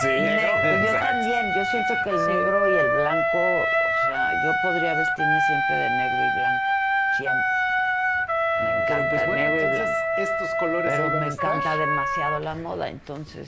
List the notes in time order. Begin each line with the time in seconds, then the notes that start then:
0.00 E5
1.01 F#5
2.10 D5
3.09 E5
4.13 F#5
5.18 G5
7.25 F#5
8.27 E5
11.37 C#5